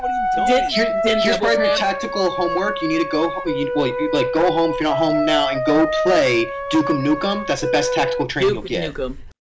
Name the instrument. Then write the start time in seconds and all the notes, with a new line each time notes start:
flute
0.00 F#5
0.71 E5
1.44 D5
1.76 C#5
3.45 B4
4.85 E5
5.53 D#5
6.23 C#5
7.60 B4